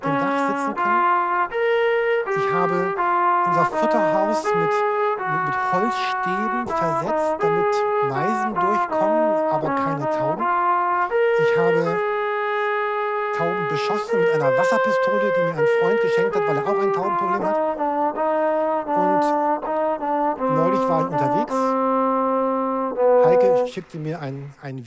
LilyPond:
\new Staff \with { instrumentName = "trombone" } { \time 4/4 \tempo 4 = 81 cis'4 f'4 ais'4 g'4 | f'4 dis'4 gis'4 fis'4~ | fis'4 e'8 dis'8 gis'4 fis'8 f'8 | dis'4 cis'8 dis'8 f'4 ais'4 |
gis'2. ais'8 c''8~ | c''4 ais'4 gis'8 g'8 f'8 dis'8 | d'8 dis'4 d'4 dis'8 d'8 c'8~ | c'8 d'8 c'2 b4 | }